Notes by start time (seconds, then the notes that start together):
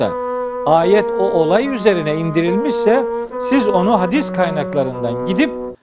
0.00 B3
0.81 A#3
1.63 G#3
2.44 A#3
3.30 B3
4.12 F#3
4.89 B2